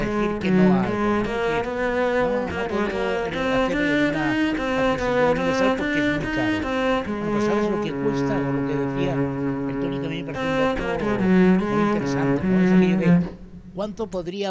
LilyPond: \new Staff \with { instrumentName = "cello" } { \time 4/4 \tempo 4 = 145 gis4 fis4 gis4 ais4 | b2 ais8 gis8 ais4 | c'4 d'4 dis'4 c'4 | b4 c'4 d'4 dis'4 |
c'4 gis2 cis4~ | cis1~ | cis4 c'4 ais8 gis8 fis4 | gis4 cis4 fis4. f8 | }